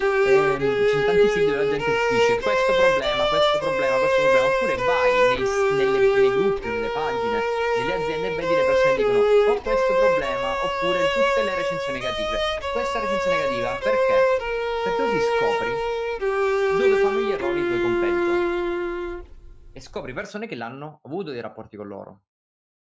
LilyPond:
\new Staff \with { instrumentName = "violin" } { \time 4/4 \tempo 4 = 100 g'4 gis'2 ais'4 | c''4 d''4 c''2 | b'4 g'2 ais'4~ | ais'2 c''4 gis'4 |
c''4 cis''2. | dis''4 cis''2 c''4 | ais'2. g'4~ | g'4 f'2. | }